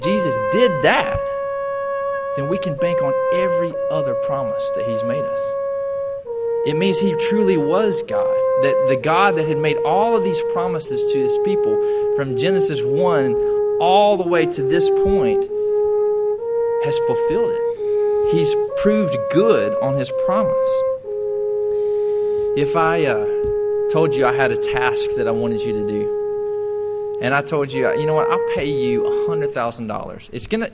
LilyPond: \new Staff \with { instrumentName = "horn" } { \time 4/4 \tempo 4 = 65 c''4 cis''2 c''4 | cis''2~ cis''8. ais'4~ ais'16~ | ais'8. c''4 ais'2 gis'16~ | gis'4~ gis'16 g'8 gis'4. f'8 g'16~ |
g'8. gis'4 ais'4. gis'8.~ | gis'16 cis''4. c''4 gis'4~ gis'16~ | gis'1~ | gis'2 ais'4 gis'4 | }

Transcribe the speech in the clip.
Jesus did that, then we can bank on every other promise that he's made us. It means he truly was God, that the God that had made all of these promises to his people from Genesis 1 all the way to this point has fulfilled it. He's proved good on his promise. If I uh, told you I had a task that I wanted you to do, and I told you, you know what, I'll pay you $100,000. It's, gonna,